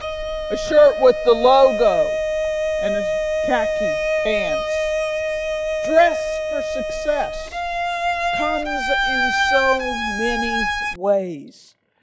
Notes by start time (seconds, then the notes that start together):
0.00 D#5
7.51 F5
8.65 G5
9.79 G#5